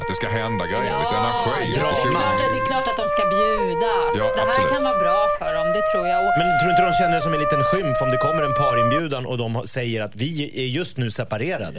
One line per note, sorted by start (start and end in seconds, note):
0.00 1.78 A#4
1.78 2.98 C5
2.99 3.57 D5
3.57 4.17 A#4
4.19 4.77 C5
4.77 5.37 D5
5.42 6.02 D#5
6.02 7.19 F5
7.19 7.79 D5
7.80 8.40 D#5
8.40 8.99 D5